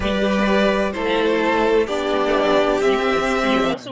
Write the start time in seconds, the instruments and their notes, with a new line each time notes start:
0.00 cello G3, viola G4, violin B4 D5
0.92 cello A3, viola E4, violin A4 C5
1.86 cello B3, viola D4, violin G4 D5
2.80 cello C4, viola C4, violin E5